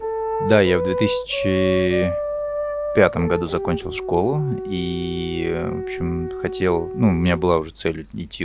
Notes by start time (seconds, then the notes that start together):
0.00 A4
0.63 B4
1.29 C#5
1.89 D5
3.15 A4
3.49 G4
3.80 F#4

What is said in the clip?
Да, я в 2000 пятом году закончил школу и, в общем, хотел, ну, у меня была уже цель идти